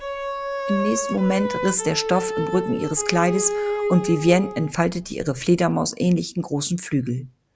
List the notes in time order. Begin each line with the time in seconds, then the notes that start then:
0.00 C#5
1.18 B4
1.77 A4
2.95 G#4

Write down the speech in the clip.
Im nächsten Moment riss der Stoff im Rücken ihres Kleides und Vivienne entfaltete ihre Fledermausähnlichen großen Flügel.